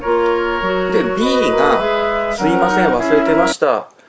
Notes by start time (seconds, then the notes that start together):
0.00 A#3 F4 A#4 C#5
0.61 F#3 F#4
1.19 B3 B4 D#5
1.50 A#3
1.77 G#3 G#4 E5
2.37 F#3 C#4 A#4 F#5
2.65 D#4
2.96 C#4 E4 G#4 E5
3.24 A#4